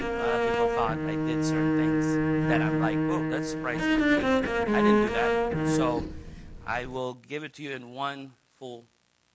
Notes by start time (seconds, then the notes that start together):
0.00 A#3
0.88 D#3
3.78 D#4
3.99 D4
4.21 C4
4.45 A#3
4.66 G#3
5.08 A#3
5.53 D#3